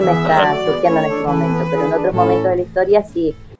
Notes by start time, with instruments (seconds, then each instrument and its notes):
0.00 double bass E3, saxophone B3 G#4, violin E5
0.40 double bass F#3, saxophone A3 F#4, violin D5
0.63 double bass G#3, saxophone B3
0.83 double bass A3, saxophone C#4 E4, violin C#5
1.06 saxophone D4 A4
1.26 double bass E3, saxophone E4, violin B4
1.48 saxophone B3
1.69 saxophone E4 G#4
1.90 saxophone D4
2.10 double bass A2, saxophone C#4 E4, violin A4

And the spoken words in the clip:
me está Ajá. surgiendo en este momento, pero en otros momentos de la historia sí